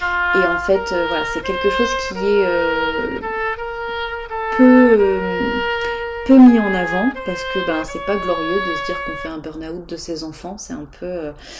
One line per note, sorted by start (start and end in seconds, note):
0.00 0.70 F4
0.73 1.43 A#4
1.43 2.14 C5
2.14 3.21 A#4
3.21 3.57 A4
3.57 4.29 A#4
4.29 4.98 A4
4.98 6.41 A#4
6.45 7.14 G#4
7.14 7.86 C5
7.87 9.30 C#5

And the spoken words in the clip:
Et en fait, voilà, c'est quelque chose qui est euh, peu mis en avant parce que ben c'est pas glorieux de se dire qu'on fait un burn-out de ses enfants, c'est un peu, euh,